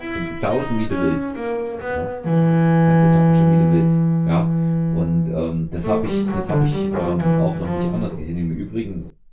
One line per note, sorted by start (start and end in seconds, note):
0.00 0.45 E4
0.50 0.90 D#4
0.90 1.35 C#4
1.35 1.80 A#3
1.80 2.24 B3
2.24 5.82 E3
5.82 6.05 A3
6.07 6.29 G3
6.30 6.50 F#3
6.50 6.72 D3
6.72 6.94 G3
6.98 7.20 F3
7.20 7.65 E3
7.65 8.10 F3